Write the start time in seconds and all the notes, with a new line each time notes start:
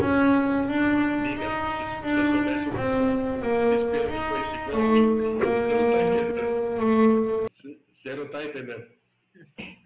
0.00 C#4
0.68 D4
1.36 D#4
2.03 D4
2.76 C4
3.42 A#3
4.08 D#4
4.72 A3
5.44 A#3
6.79 A3